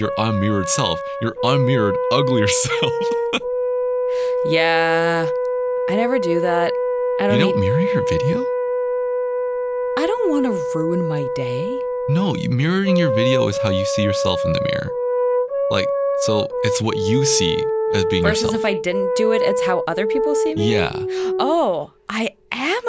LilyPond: \new Staff \with { instrumentName = "horn" } { \time 4/4 \tempo 4 = 89 cis''2 b'2 | ais'4 b'2.~ | b'1~ | b'1~ |
b'2. c''4 | cis''2 b'4 cis''4~ | cis''8 b'8 a'2. | b'4. a'4 gis'8 fis'4 | }